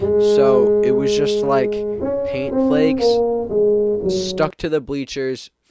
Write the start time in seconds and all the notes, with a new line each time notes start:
0.00 G#3
2.00 C#4
2.50 C4
2.99 A#3
3.49 G#3
4.03 F#3